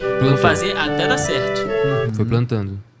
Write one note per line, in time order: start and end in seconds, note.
0.00 0.81 G3
0.00 0.83 G4
0.00 0.82 B4
0.00 0.85 D5
0.81 1.23 D3
0.81 1.25 A4
0.81 1.66 D5
0.81 1.23 F#5
1.23 1.70 G3
1.23 1.66 B4
1.23 2.07 E5
1.66 2.09 A3
1.66 1.87 A4
1.66 2.08 C#5
1.89 2.09 G4